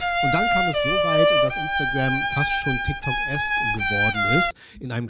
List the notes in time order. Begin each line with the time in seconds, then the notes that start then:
0.00 F5
0.73 D5
1.49 G5
3.01 G#5
3.79 G5
4.14 F5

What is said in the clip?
Und dann kam es so weit, dass Instagram fast schon TikTok-esque geworden ist, in einem